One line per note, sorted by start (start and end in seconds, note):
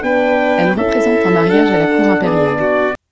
0.00 0.75 B3
0.00 0.73 D4
0.00 0.76 B4
0.00 0.76 G5
0.75 1.49 C#4
0.75 1.48 E4
0.75 2.21 A4
0.75 1.49 E5
1.48 2.95 D4
1.48 2.22 D4
1.48 2.22 F#5
2.21 2.95 B3
2.21 2.58 G#4
2.21 2.95 D5
2.60 2.95 F#4